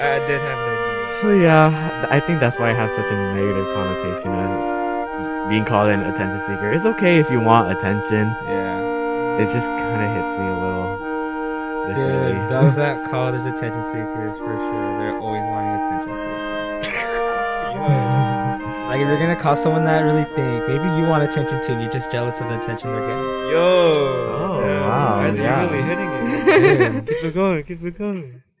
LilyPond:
<<
  \new Staff \with { instrumentName = "flute" } { \time 4/4 \tempo 4 = 71 f''2 g''2 | dis''4 f''4 g''2~ | g''2 f''2~ | f''4 g''2.~ |
g''4 gis''4 g''4 dis''4 | f''4 g''4 gis''4 f''4 | g''2. f''8 dis''8 | d''2 c''2 | }
  \new Staff \with { instrumentName = "oboe" } { \time 4/4 d''2 dis''4 d''4 | c''4 ais'2.~ | ais'1~ | ais'1~ |
ais'2. c''4 | d''4 ais'4 c''4 ais'4~ | ais'2. c''4~ | c''4 b'4 g'2 | }
  \new Staff \with { instrumentName = "clarinet" } { \time 4/4 ais'2. g'4~ | g'4 f'4 dis'2~ | dis'2 d'2~ | d'4 dis'2.~ |
dis'4 f'4 dis'2 | ais'4 dis'2 d'4 | dis'2~ dis'8 f'8 g'4 | gis'4 g'8 f'8 dis'2 | }
  \new Staff \with { instrumentName = "bassoon" } { \time 4/4 ais2 dis'4 b4 | c'4 d'4 dis'2 | dis2 ais2~ | ais4 dis2. |
dis'4 d'4 dis'4 gis4 | ais8 gis8 g4 gis4 ais4 | dis2 dis'4 c'4 | f4 g4 c2 | }
>>